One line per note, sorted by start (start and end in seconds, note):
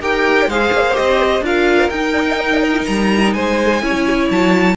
0.00 0.46 D#4
0.00 0.49 G4
0.00 0.48 A#4
0.00 0.49 G5
0.46 0.70 G#3
0.46 0.93 G#4
0.46 1.44 C5
0.46 0.95 F5
0.72 0.96 A#3
0.93 1.41 G4
0.93 1.43 D#5
0.99 1.41 C4
1.41 1.88 D4
1.41 1.91 F4
1.41 3.34 A#4
1.41 1.89 F5
1.89 2.85 D#4
1.89 3.80 D#4
1.89 2.85 G5
2.86 3.35 G3
2.86 3.33 A#5
3.33 3.81 G#3
3.33 3.82 C5
3.33 4.28 G#5
3.80 4.29 C#4
3.80 4.75 E4
3.80 4.75 C#5
4.30 4.75 F#3
4.30 4.75 A5